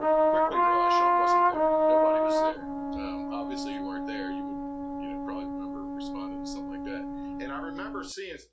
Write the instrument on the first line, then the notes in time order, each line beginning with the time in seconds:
trombone
0.00 D#4
0.52 F4
1.53 D#4
2.54 C#4